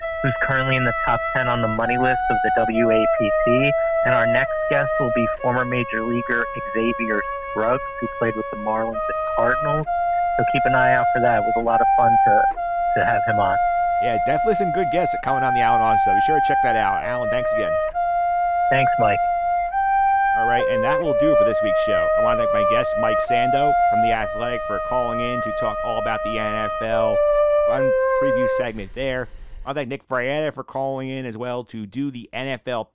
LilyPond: \new Staff \with { instrumentName = "flute" } { \time 4/4 \tempo 4 = 67 e''2 fis''4 e''8 dis''8 | e''4 dis''4 cis''2~ | cis''2 dis''4 f''4~ | f''4 g''4 f''2~ |
f''4 g''2 dis''4 | f''2 g''4 c''8 d''8 | dis''4 d''8 dis''8 f''4 dis''4~ | dis''2 d''4 c''4 | }